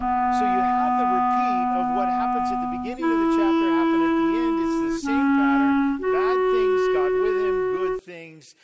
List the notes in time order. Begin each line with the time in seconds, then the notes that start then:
0.00 B3
2.99 E4
5.02 C#4
5.99 F#4